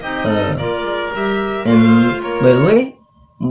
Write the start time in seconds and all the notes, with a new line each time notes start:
0.00 C4 D#4 G4 D#5
0.26 A4
0.56 A#3 F4 A#4 D5
0.83 G#3
1.12 G3 G4 E5
1.65 A3 F4 C5 F5
2.22 A#3 A#4 C#5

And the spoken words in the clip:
Uh, and by the way